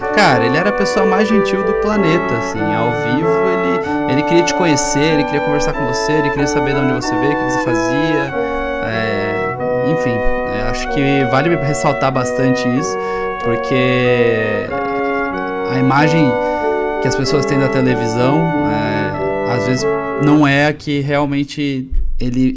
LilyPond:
<<
  \new Staff \with { instrumentName = "trumpet" } { \time 4/4 \tempo 4 = 94 d''2. e''4 | fis''4 e''4 fis''2 | g''4 a''4 fis''4 a''4 | gis''4 fis''4 e''4 dis''4~ |
dis''4 fis''4 e''4 dis''4 | cis''2 dis''4 f''4 | fis''2. e''4 | fis''2 e''2 | }
  \new Staff \with { instrumentName = "horn" } { \time 4/4 a'4 b'2 a'4~ | a'1 | b'4 a'2 b'4~ | b'4 cis''4 ais'4 b'4~ |
b'4 cis''2 b'4 | ais'4 cis''4 b'8 ais'8 gis'4 | ais'4 b'4 fis'8 g'8 a'4~ | a'8 g'8 a'8 fis'8 b'4 a'8 g'8 | }
  \new Staff \with { instrumentName = "trombone" } { \time 4/4 fis'2 g'4 cis'4 | d'4 cis'4 d'2~ | d'4 e'4 d'8 e'8 fis'4 | e'4 cis'4 fis'2~ |
fis'1~ | fis'2. cis'4~ | cis'4 d'2 cis'4 | d'2. cis'4 | }
  \new Staff \with { instrumentName = "tuba" } { \time 4/4 d'8 c'8 b8 a8 g8 a8 g8 fis8 | e8 d8 a4 d'4 cis'4 | b4 cis'4 d'4 dis'4 | e'4 ais4 fis4 b4~ |
b4 ais2 b4 | fis4 ais4 b4 cis'4 | fis4 b4 a4 g4 | fis8 e8 d4 g4 a4 | }
>>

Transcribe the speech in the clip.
Cara, ele era a pessoa mais gentil do planeta, assim. Ao vivo, ele, ele queria te conhecer, ele queria conversar com você, ele queria saber de onde você veio, o que, que você fazia. É, enfim, é, acho que vale ressaltar bastante isso, porque a imagem que as pessoas têm da televisão, é, às vezes não é a que realmente ele,